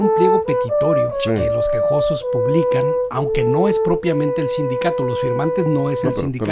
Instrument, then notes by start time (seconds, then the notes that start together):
horn
0.00 A4
0.45 B4
0.68 D5
1.10 C#5
1.36 D5
2.21 B4
3.13 A4
4.02 B4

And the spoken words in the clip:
un pliego petitorio Sí. que los quejosos publican, aunque no es propiamente el sindicato, los firmantes no es No, el pero- sindicato,